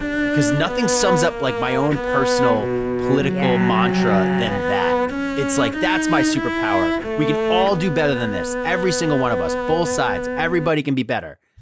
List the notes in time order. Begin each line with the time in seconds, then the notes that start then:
0.00 D4
0.66 B3
1.27 A#3
1.94 B3
2.57 B2
3.19 F#3
4.47 B3
5.09 C#4
5.73 D#4
6.35 E4
7.03 A3
7.68 B3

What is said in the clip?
because nothing sums up like my own personal political Yeah. mantra than that. It's like that's my superpower. We can all do better than this. Every single one of us, both sides, everybody can be better.